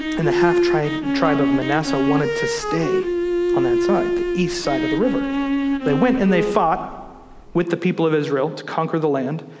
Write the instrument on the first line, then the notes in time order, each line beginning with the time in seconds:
viola
0.00 D#4
0.22 F4
0.83 D#4
1.02 C#4
1.60 D#4
1.84 C#4
2.22 A#4
2.60 G#4
2.82 F#4
3.02 F4
4.64 D#4
5.01 C#4
5.80 C4
6.23 G#3